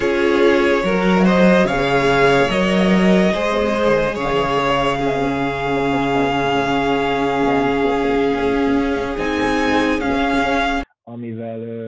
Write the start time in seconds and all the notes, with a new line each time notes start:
0.00 C#4 F4 G#4 C#5
0.83 F#3 F#4 A#4
1.24 C5 D#5
1.64 C#3 G#4 C#5 F5
2.49 F#3 A#4 D#5
3.33 G#3 G#4 C5
4.14 C#3 C#5 F5
4.98 C#4 G#4
8.33 C#4
9.17 C4 D#4 G#5
9.99 C#4 F5